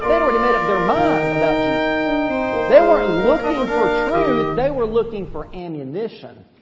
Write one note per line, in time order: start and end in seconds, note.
0.00 0.94 A#3
0.00 0.93 F4
0.00 2.29 A#4
0.00 0.91 D5
0.93 1.40 D#3
0.93 3.42 D#4
0.93 2.76 G5
1.40 2.05 D#4
2.05 2.28 D4
2.28 2.51 C4
2.28 3.18 C5
2.52 2.75 A#3
2.75 3.20 G#3
2.75 3.43 F5
3.18 4.12 A#3
3.18 4.54 A#4
3.42 3.53 D4
3.42 3.65 D#5
3.55 3.67 C4
3.66 4.12 D4
3.66 4.11 F5
4.12 4.58 D#3
4.12 4.58 G4
4.12 4.59 D#5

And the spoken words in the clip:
They'd already made up their mind about Jesus. They weren't looking for truth, they were looking for ammunition